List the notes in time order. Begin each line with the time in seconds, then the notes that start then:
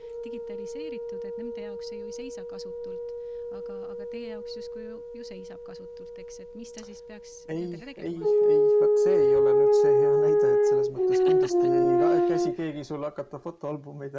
0.00 A#4
8.21 G#4
10.96 F#4
11.48 F4